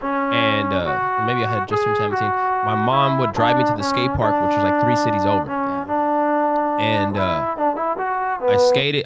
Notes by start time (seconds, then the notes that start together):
0.01 C#4
0.85 F#4
1.71 G#4
2.11 F#4
2.92 E4
3.38 D4
3.78 C#4
4.21 D4
5.47 C#4
5.87 D4
7.16 E4
7.57 D4
7.76 E4
7.98 F#4
8.40 B3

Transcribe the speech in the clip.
And uh or maybe I had just turned 17. My mom would drive me to the skate park, which was like three cities over. Damn. And uh I skated.